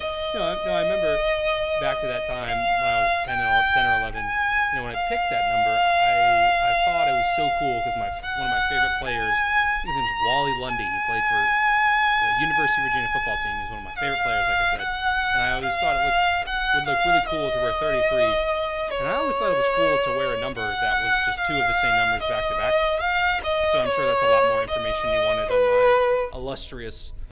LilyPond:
\new Staff \with { instrumentName = "violin" } { \time 4/4 \tempo 4 = 73 dis''2. f''4 | g''4 gis''4 f''2~ | f''2 fis''4 gis''4 | ais''4 gis''2.~ |
gis''4 f''4 fis''4 f''4 | fis''8 f''8 dis''2 cis''4~ | cis''4 fis''4 f''4 dis''4 | f''8 dis''8 cis''4 dis''4 b'4 | }